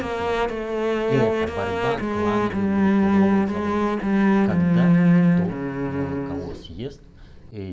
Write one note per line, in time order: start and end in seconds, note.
0.00 0.49 A#3
0.49 1.48 A3
1.48 1.98 A#3
2.00 2.50 G#3
2.53 3.47 G3
3.47 3.97 G#3
4.02 4.49 G3
4.49 5.48 F3
5.48 6.48 C#3